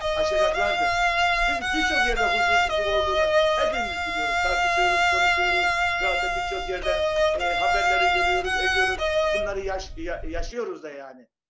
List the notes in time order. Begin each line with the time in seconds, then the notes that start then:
0.00 D#5
0.54 F5
1.60 F#5
2.16 F5
2.69 D#5
3.73 F5
6.83 D#5
7.39 F5
8.43 F#5
8.98 D#5